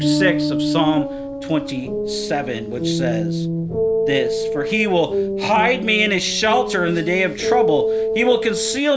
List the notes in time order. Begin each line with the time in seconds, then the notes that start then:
0.00 D4
0.92 C#4
1.85 G#3
2.77 E3
3.72 A3
5.09 G3
5.54 F#3
6.46 G#3
7.41 A3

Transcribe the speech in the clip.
6 of Psalm 27, which says, this, for he will hide me in his shelter in the day of trouble. He will conceal